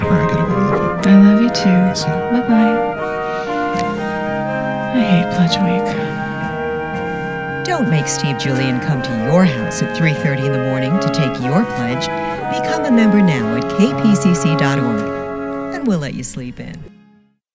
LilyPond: <<
  \new Staff \with { instrumentName = "flute" } { \time 4/4 \tempo 4 = 121 c''4 d''4 dis''4 f''4 | fis''4 f''4 dis''4 f''4 | g''2 f''2 | g''1~ |
g''2. gis''4~ | gis''4 dis''4 e''4 fis''4 | gis''4 fis''4 gis''4 e''4~ | e''1 | }
  \new Staff \with { instrumentName = "clarinet" } { \time 4/4 gis'2 ais'4 b'4 | ais'1~ | ais'4 c''2 ais'4~ | ais'1~ |
ais'2 c''2~ | c''2 cis''4 b'4~ | b'4. a'8 gis'2~ | gis'1 | }
  \new Staff \with { instrumentName = "trombone" } { \time 4/4 dis'4 f'4 dis'2~ | dis'4 d'4 fis'4 f'4 | dis'2. d'4 | dis'1~ |
dis'1~ | dis'4 gis'2 fis'4 | e'4 dis'2 cis'4~ | cis'1 | }
  \new Staff \with { instrumentName = "double bass" } { \time 4/4 gis4 g8 f8 g4 gis4 | dis4 ais4 dis'4 d'4 | dis'4 c'4 gis4 ais4 | dis1 |
dis'4 d'4 c'8 ais8 gis4~ | gis2 cis'4 dis'4 | e'4 b4 c'4 cis'4 | cis4 cis'2. | }
>>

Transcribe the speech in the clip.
All right, I gotta go. I love you. I love you too. See you. Bye bye. I Pledge Week. Don't make Steve Julian come to your house at 3:30 in the morning to take your pledge. Become a member now at kpcc.org, and we'll let you sleep in.